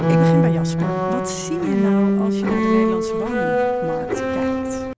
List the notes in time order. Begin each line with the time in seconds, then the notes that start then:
0.00 E3
0.82 F#3
1.65 G3
2.49 A3
3.28 B3
4.13 C4